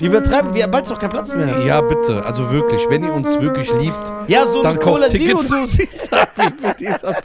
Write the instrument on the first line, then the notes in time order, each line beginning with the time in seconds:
bassoon
0.00 C#4
0.39 F#3
0.84 G#3
1.26 C#4
1.50 C4
1.71 A#3
2.13 G#3
2.56 A#3
2.99 D#4
3.22 D4
3.43 C4
3.66 A#3
3.84 G#3
4.30 A#3
4.72 D#3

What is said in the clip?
Wir übertreiben, wir bald ist doch kein Platz mehr. Ja, bitte. Also wirklich, wenn ihr uns wirklich liebt, Ja, so dann eine Cola kauft Zero Dose.